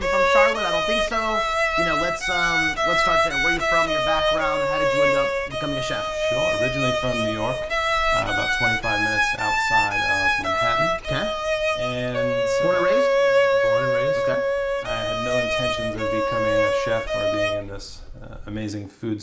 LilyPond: \new Staff \with { instrumentName = "violin" } { \time 4/4 \tempo 4 = 109 cis''4 dis''4 e''2 | fis''4 e''4 fis''8 e''8 dis''4 | cis''2 dis''2~ | dis''2 e''4 fis''4 |
gis''4 a''4 gis''4 e''4 | dis''2 cis''2~ | cis''2. dis''4~ | dis''4 cis''2 dis''4 | }